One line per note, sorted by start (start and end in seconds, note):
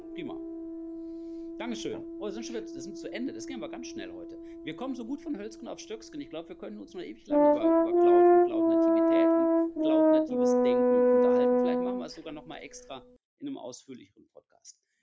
0.00 7.27 E4
7.29 7.60 D4
7.60 7.88 E4
7.88 8.49 F4
8.49 9.71 E4
9.75 10.28 D#4
10.28 12.10 B3